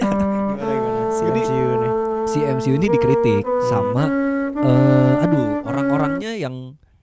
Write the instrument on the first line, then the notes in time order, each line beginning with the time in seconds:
bassoon
0.00 G3
0.60 A3
2.85 A#3
3.43 B3
3.95 C#4
4.54 D4
5.63 C#4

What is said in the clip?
gimana gimana si Jadi- MCU nih. Si MCU ini dikritik Hmm. sama eh aduh orang-orangnya yang